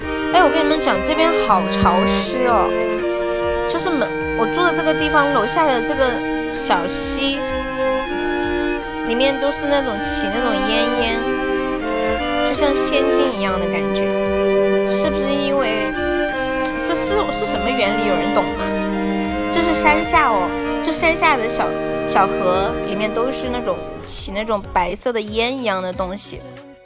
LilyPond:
<<
  \new Staff \with { instrumentName = "violin" } { \time 4/4 \tempo 4 = 80 dis''1 | d''4 g''2.~ | g''4.~ g''16 gis''2 g''16~ | g''2.~ g''8. f''16~ |
f''8. dis''4 d''2~ d''16~ | d''8. g''2 f''4~ f''16~ | f''8. dis''8 f''2~ f''16 dis''8~ | dis''1 | }
  \new Staff \with { instrumentName = "violin" } { \time 4/4 ais'4 c''4 cis''4 c''4 | ais'1~ | ais'4.~ ais'16 c''4 ais'4~ ais'16~ | ais'4.~ ais'16 d''4 g'4 c''16~ |
c''16 d''8 g'8 a'8 b'2~ b'16~ | b'8. c''8 d''8 c''2 ais'16~ | ais'4.~ ais'16 c''4 ais'4~ ais'16 | g'1 | }
  \new Staff \with { instrumentName = "viola" } { \time 4/4 g'4. gis'8 ais'4 f'4~ | f'4 dis'2.~ | dis'2~ dis'8. f'4 dis'16~ | dis'4.~ dis'16 d'4 dis'4~ dis'16~ |
dis'16 d'8 dis'8 f'8 g'2~ g'16~ | g'4~ g'16 f'8 dis'4. d'16 c'16 d'16~ | d'8. dis'2~ dis'16 d'4 | ais1 | }
  \new Staff \with { instrumentName = "cello" } { \time 4/4 dis'8 d'8 c'4 g4 a4 | ais4 dis2~ dis8. dis'16~ | dis'8. cis'4 c'4 d'4 dis'16~ | dis'4~ dis'16 d'8 c'8 b8 c'4 a16~ |
a16 b8 c'4 g2~ g16~ | g8. dis'8 d'8 c'8 ais8 gis4~ gis16~ | gis8. g4 gis4 ais4~ ais16 | dis1 | }
>>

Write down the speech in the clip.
哎，我跟你们讲，这边好潮湿哦，就是门我住的这个地方楼下的这个。小溪里面都是那种起那种烟烟，就像仙境一样的感觉，是不是因为这是是什么原理？有人懂吗？这是山下哦，就山下的小小河里面都是那种起那种白色的烟一样的东西。